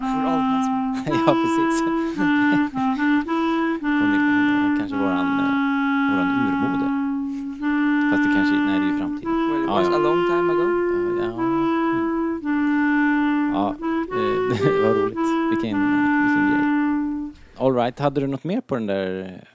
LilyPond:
\new Staff \with { instrumentName = "clarinet" } { \time 4/4 \tempo 4 = 111 c'2 e'2 | d'4 c'8 d'8 e'4 d'4~ | d'4 cis'2.~ | cis'2 d'2~ |
d'4 e'4 f'2~ | f'4 e'2 d'4~ | d'4. e'8 fis'4 g'4 | e'4 d'2. | }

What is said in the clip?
We're all Phasma. ja, precis. hon, är, hon är kanske våran, eh, våran urmoder. Fast det kanske, nej det är ju framtiden. Well, it ja, was ja. a long time ago. Ja, ja. Hmm. ja eh, det var roligt. Vilken, eh, vilken grej. All right, hade du något mer på den där eh,